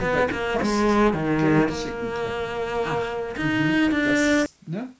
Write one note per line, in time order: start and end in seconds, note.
0.00 0.28 B3
0.31 0.59 A#3
0.61 1.13 G#3
1.13 1.68 D#3
1.68 3.35 A#3
3.36 3.91 D#4
3.91 4.46 D4